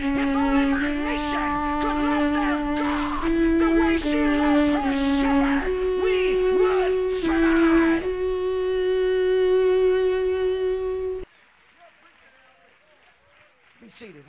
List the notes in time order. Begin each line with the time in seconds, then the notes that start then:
0.00 C#4
0.79 D4
3.22 E4
4.03 D4
4.81 C#4
5.62 F#4
7.22 E4
8.00 F#4